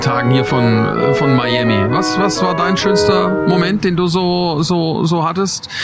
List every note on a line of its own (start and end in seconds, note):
0.00 0.23 A#3
0.00 0.48 C#4
0.00 0.24 C#5
0.00 0.95 F#5
0.24 0.47 G#3
0.24 0.47 B4
0.48 0.94 F#3
0.48 0.71 D#4
0.48 0.95 A#4
0.73 0.96 C#4
0.94 1.17 G#3
0.94 1.19 B3
0.94 1.40 G#4
0.94 1.41 E5
1.19 1.40 A#3
1.19 1.41 C#4
1.40 1.64 B3
1.40 1.65 D#4
1.40 2.10 F#4
1.40 1.88 D#5
1.65 1.86 C#4
1.65 1.90 E4
1.86 2.32 D#4
1.86 2.34 F#4
1.86 2.34 B4
2.13 2.34 G#4
2.34 2.82 C#4
2.34 2.79 E4
2.34 2.55 A#4
2.34 2.81 C#5
2.55 2.78 G4
2.79 3.28 G#3
2.79 3.72 D#4
2.79 3.26 G#4
2.79 3.25 B4
3.25 3.74 D#3
3.25 3.73 G4
3.25 3.72 A#4